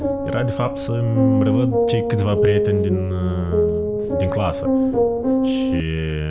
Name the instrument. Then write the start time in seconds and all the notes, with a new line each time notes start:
tuba
0.00 C#4
1.14 C4
1.71 A#3
2.32 G#3
2.88 F#3
3.50 G#3
4.09 C#4
4.63 C4
4.93 A#3
5.23 C4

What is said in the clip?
era de fapt să revăd cei câțiva prieteni din, din clasă. Și